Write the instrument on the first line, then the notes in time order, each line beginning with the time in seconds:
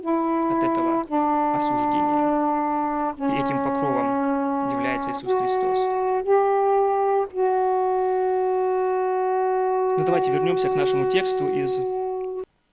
saxophone
0.00 E4
1.07 D4
3.14 C#4
5.21 F#4
6.23 G4
7.30 F#4